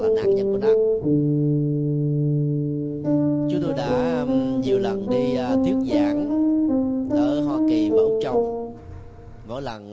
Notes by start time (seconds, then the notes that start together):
0.00 A3
0.22 G3
0.60 A3
1.02 D3
3.03 D4
3.65 C#4
3.87 B3
4.26 C4
4.65 G3
5.07 B3
5.47 C4
5.89 D4
6.28 D#4
6.68 C4
7.10 D4
7.50 D#4
7.89 A3
8.31 A#3